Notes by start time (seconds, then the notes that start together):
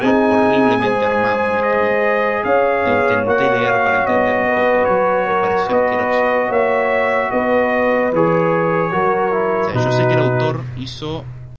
0.00 C4 D#4 G#4 G#5
0.80 G#3 G#4 C5
1.62 D#5
2.43 C#4 C#5 F5
2.85 B3
3.25 A#3 F#4 F#5
3.67 F5
4.06 B3 D#5
4.47 B4
4.84 F#3 C#5
5.26 A#4
5.66 B3 B4 D#5
6.48 A#3 C#5 E5
7.31 B3 B4 D#5
8.12 E3 G#4 C#5
8.91 F#3 F#4 A#4
9.31 E4
9.73 B2 D#4 F#4 B4